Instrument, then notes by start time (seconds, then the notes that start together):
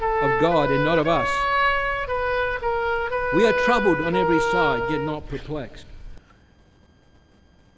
oboe
0.00 A4
0.50 B4
1.03 C#5
2.07 B4
2.61 A#4
3.10 B4
4.12 A#4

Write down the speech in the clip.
of God and not of us. We are troubled on every side, yet not perplexed.